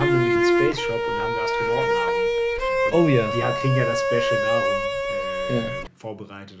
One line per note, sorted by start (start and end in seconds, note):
0.00 0.72 F4
0.75 2.58 A#4
2.58 2.92 C5
2.92 5.84 C#5